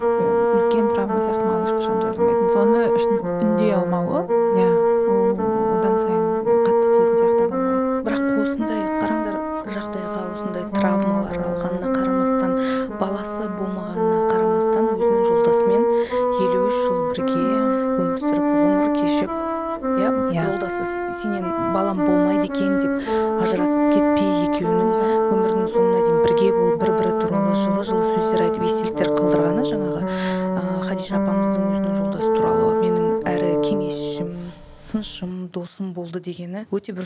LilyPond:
\new Staff \with { instrumentName = "bassoon" } { \time 4/4 \tempo 4 = 56 ais4 a4 ais4 f4 | ais4 a4 ais4 c'8 cis'8 | dis'4 gis4 g8 f8 c'4 | gis4 a4 ais4 b4 |
c'4 d'4 e'8 c'8 f'4 | e'8 d'8 cis'8 a8 d'4 a4 | ais4 a8 g8 a4 d4 | fis4 g4 a4 d4 | }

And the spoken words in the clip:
ә, үлкен травма сияқты маған ешқашан жазылмайтын. Соны үндей алмауы иә. ол одан сайын қатты тиетін сияқты адамға бірақ осындай қараңдар жағдайға осындай травмалар алғанына қарамастан баласы болмағанына қарамастан өзінің жолдасымен елу үш жыл бірге Иә. өмір сүріп ғұмыр кешіп иә Иә. жолдасы «С- сенен балам болмайды екен деп ажырасып кетпей екеуінің Иә. өмірінің соңына дейін бірге болып бір бірі туралы жылы жылы сөздер айтып естеліктер қалдырғаны жаңағы ә, хадиша апамыздың өзінің жолдасы туралы менің әрі кеңесшім сыншым досым болды дегені өте бір